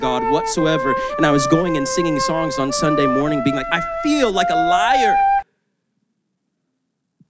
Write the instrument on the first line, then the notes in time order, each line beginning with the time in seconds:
flute
0.00 A4
0.56 C5
1.08 D5
1.63 C5
2.68 D5
3.23 E5
4.33 F5
4.87 G5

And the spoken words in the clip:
God whatsoever. And I was going and singing songs on Sunday morning, being like, I feel like a liar.